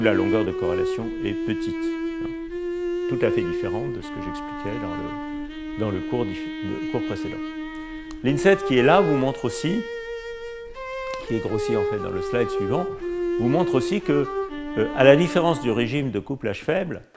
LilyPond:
\new Staff \with { instrumentName = "viola" } { \time 4/4 \tempo 4 = 120 e'4 fis'4 e'2~ | e'4 f'2. | d'2. dis'4~ | dis'1~ |
dis'8 f'8 g'8 gis'4 ais'4.~ | ais'4. c''4 ais'8 gis'4 | g'2 f'2 | fis'8 g'8 d'2. | }